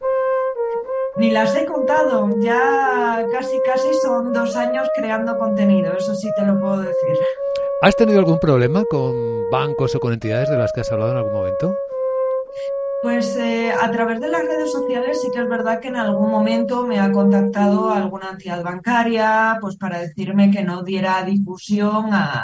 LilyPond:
\new Staff \with { instrumentName = "horn" } { \time 4/4 \tempo 4 = 106 c''4 ais'8 c''8 cis''4 c''4 | ais'4 gis'8 ais'8 c''4. cis''8 | dis''4 cis''2 dis''8 cis''8 | c''4 cis''2 ais'4~ |
ais'2 dis''4 cis''4~ | cis''4 c''4 cis''2 | b'8 ais'8 b'2. | cis''4. b'8 ais'4 fis'4 | }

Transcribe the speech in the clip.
Ni las he contado, ya casi casi son dos años creando contenido, eso sí te lo puedo decir. ¿Has tenido algún problema con bancos o con entidades de las que has hablado en algún momento? Pues eh, a través de las redes sociales sí que es verdad que en algún momento me ha contactado alguna entidad bancaria, pues para decirme que no diera difusión a,